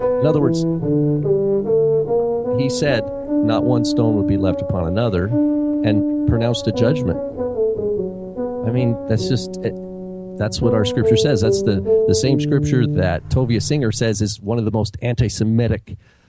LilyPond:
\new Staff \with { instrumentName = "tuba" } { \time 4/4 \tempo 4 = 147 b4 e4 d4 g4 | a4 ais4 b4 cis'4 | d'2. cis'4~ | cis'4 d'2~ d'8 cis'8~ |
cis'8 b4 cis'8 b8 a8 gis8 fis8~ | fis8 b4 cis'4 fis4.~ | fis2 b4 a4 | g4 a4 d2 | }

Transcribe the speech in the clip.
In other words, he said, "Not one stone would be left upon another," and pronounced a judgment. I mean, that's just it, that's what our scripture says. That's the the same scripture that Tovia Singer says is one of the most anti-Semitic